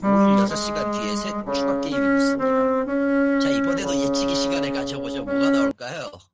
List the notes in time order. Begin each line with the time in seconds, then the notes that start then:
0.02 G3
0.48 G#3
1.45 C#3
1.90 C#4
2.38 C4
2.86 C#4
3.82 C#3
5.25 C#4